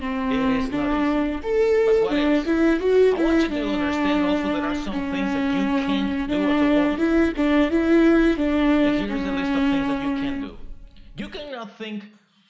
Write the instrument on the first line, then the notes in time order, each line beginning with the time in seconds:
viola
0.00 C4
0.71 D4
1.43 A4
2.09 D4
2.45 E4
2.79 F#4
3.17 E4
3.49 D4
4.92 C#4
6.28 D4
6.97 E4
7.36 D4
7.70 E4
8.37 D4
9.08 C#4